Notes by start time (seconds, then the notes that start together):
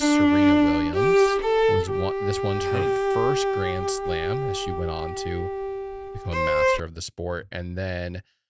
0.00 D4
0.93 G4
1.42 A4
1.86 G4
6.32 C5